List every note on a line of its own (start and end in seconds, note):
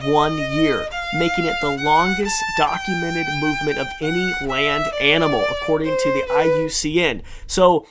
0.00 0.90 D#5
0.91 1.77 F5
1.77 2.22 F#5
2.25 2.67 A5
2.67 4.01 G5
4.02 4.46 F#5
4.49 4.92 E5
4.92 5.81 D5
5.84 6.26 C5
6.26 6.71 B4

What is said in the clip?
one year, making it the longest documented movement of any land animal, according to the IUCN. So